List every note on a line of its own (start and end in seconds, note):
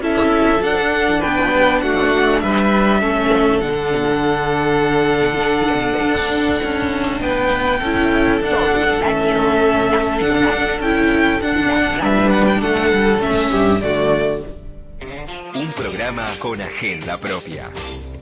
0.00 0.60 C#4
0.00 0.62 E4
0.00 1.19 A4
0.00 0.63 E5
0.61 1.21 D4
0.61 3.01 D4
0.61 1.21 F#5
1.19 1.82 B3
1.19 1.79 B4
1.19 1.80 G5
1.80 2.42 A3
1.80 2.42 F#4
1.80 2.40 F#5
2.40 3.02 G3
2.40 3.00 B4
2.40 3.60 E5
3.00 3.61 A3
3.00 3.61 C#4
3.00 7.20 A4
3.60 6.00 D3
3.60 7.81 D4
3.60 7.20 F#5
6.00 6.60 D4
6.63 7.20 C#4
7.20 7.80 B3
7.20 7.79 B4
7.20 8.42 G5
7.79 8.40 C#4
7.79 8.42 E4
7.79 12.00 A4
8.40 9.00 D4
8.40 9.02 D4
8.40 9.03 F#5
9.02 10.20 A3
9.02 10.24 C#4
9.02 10.19 E5
10.19 10.79 D4
10.19 10.79 F#5
10.26 10.83 D4
10.79 11.39 C#4
10.79 11.41 E4
10.79 11.41 G5
11.41 13.19 D4
11.41 12.02 D4
11.41 12.01 F#5
12.02 12.61 G3
12.02 12.60 B4
12.02 12.30 E5
12.30 12.45 F#5
12.47 12.61 G5
12.60 12.91 A3
12.60 13.50 A4
12.60 13.21 F#5
12.93 13.19 G3
13.19 13.49 A3
13.19 13.79 C#4
13.19 13.81 E5
13.50 13.82 G2
13.50 13.80 G4
13.81 14.43 D3
13.81 14.42 A3
13.81 14.43 F#4
13.81 14.41 D5